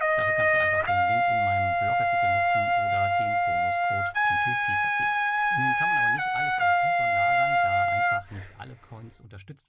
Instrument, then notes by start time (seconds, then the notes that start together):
trumpet
0.00 D#5
0.86 F5
4.14 G#5
6.18 F#5
6.59 F5